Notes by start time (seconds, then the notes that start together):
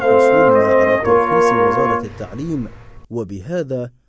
0.00 A3 C4 C5 F5
0.54 D#5
1.00 A#3 F4 A#4 C#5